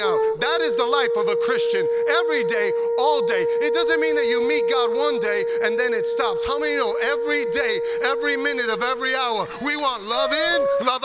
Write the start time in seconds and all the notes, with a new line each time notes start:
0.00 A4
0.39 A#4
10.12 D#5
10.51 C#5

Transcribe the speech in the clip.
out. That is the life of a Christian every day, all day. It doesn't mean that you meet God one day and then it stops. How many know every day, every minute of every hour, we want love in, love